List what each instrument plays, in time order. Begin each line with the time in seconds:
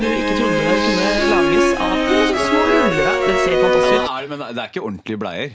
0.00 cello G#3, viola D#4, violin C5 G#5
1.18 cello C#4, viola F4, violin C#5
1.75 cello C4, viola D#4, violin D#5
2.05 violin F#5
2.32 cello C#4, viola G#4, violin C#5 E5
2.63 cello B3
2.90 cello A#3, viola F#4, violin F#5
3.21 violin E5
3.50 cello B3, violin B4 D#5